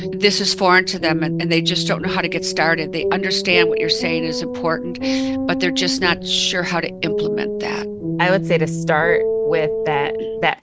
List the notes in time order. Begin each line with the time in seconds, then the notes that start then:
0.00 F#3
1.00 E3
2.02 F#3
2.99 G3
3.52 A3
4.00 B3
5.00 C4
6.03 F#3
7.02 G#3
8.00 E3
9.01 A3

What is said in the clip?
this is foreign to them and, and they just don't know how to get started? They understand what you're saying is important, but they're just not sure how to implement that. I would say to start with that that